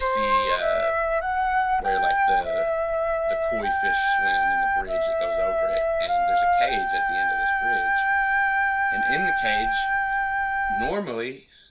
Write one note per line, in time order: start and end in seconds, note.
0.00 0.59 C5
0.60 1.20 E5
1.20 1.81 F#5
1.83 2.43 G5
2.44 3.62 E5
3.62 4.83 G5
4.87 6.07 E5
6.07 6.67 F5
6.67 10.91 G5